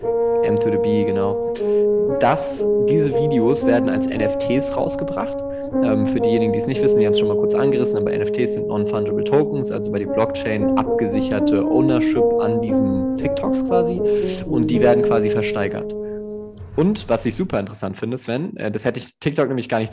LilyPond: \new Staff \with { instrumentName = "tuba" } { \time 4/4 \tempo 4 = 116 ais2. gis4 | cis'4 gis4 ais4 c'4 | cis'2. c'4 | ais4 gis2.~ |
gis2.~ gis8 cis'8~ | cis'8 c'8 ais8 c'8 d'8 dis'4 ais8~ | ais8 c'4 cis'8 c'8 ais8 gis8 fis8 | dis8 gis2.~ gis8 | }